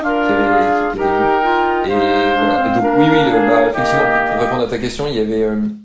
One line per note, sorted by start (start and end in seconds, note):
0.00 0.92 D4
0.00 0.95 F4
0.00 0.49 A#4
0.00 0.95 F5
0.49 0.95 G#4
0.95 1.90 D#4
0.95 1.42 G4
0.95 1.88 A#4
0.95 1.87 G5
1.42 1.88 F4
1.87 2.81 G#3
1.87 2.34 D#4
1.87 2.81 C5
1.87 3.72 F5
2.34 2.57 D4
2.57 2.79 C4
2.79 3.73 A#3
2.79 3.72 D4
2.79 3.29 A#4
3.31 3.73 G#4
3.72 4.66 D#3
3.72 4.65 A#3
3.72 4.65 G4
3.72 4.64 D#5